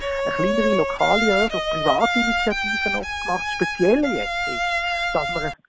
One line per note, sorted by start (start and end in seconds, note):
0.00 0.99 C#5
0.99 1.49 F5
1.49 2.00 D#5
2.00 2.50 F5
2.50 3.00 G5
3.02 4.02 G#5
4.02 5.53 F5